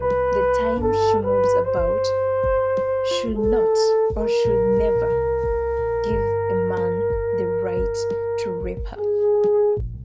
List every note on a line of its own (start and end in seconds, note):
0.00 0.81 B4
0.81 1.23 A4
1.23 1.64 B4
1.64 3.31 C5
3.34 4.16 A4
4.16 8.95 A#4
8.95 9.79 G#4